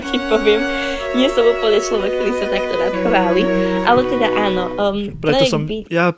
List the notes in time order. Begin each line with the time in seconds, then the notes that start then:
0.00 A#3 C#4 C#5 F#5
0.99 F#4 E5
1.94 B3 B4 D#5
2.91 F#3 E4 C#5
3.43 A#4
3.87 B2 D#4 F#4 B4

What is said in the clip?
ti poviem. Nie som úplne človek, ktorý sa takto rád chváli. Ale teda áno. Um, Preto som by... ja